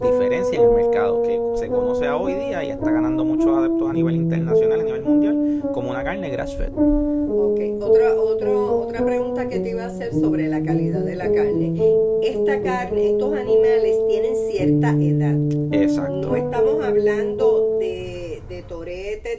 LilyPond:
\new Staff \with { instrumentName = "tuba" } { \time 4/4 \tempo 4 = 107 b4 ais2 b4 | cis'4 dis'4 e'4 e4 | a4 d'4 cis'2 | d'4 gis4 a4 gis8 ais8 |
b4 fis4 dis4 e8 fis8 | gis8 e8 a4 gis8 fis8 gis4 | a2 d2 | d'8 cis'8 b8 a8 gis4 a4 | }